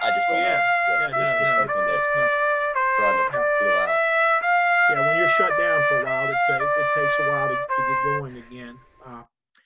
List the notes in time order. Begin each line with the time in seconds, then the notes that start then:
0.00 F5
1.12 E5
1.67 D5
2.74 C5
3.32 D5
3.86 E5
4.41 F5
4.95 E5
5.48 D5
6.06 E5
6.32 F5
6.59 D5
7.69 C5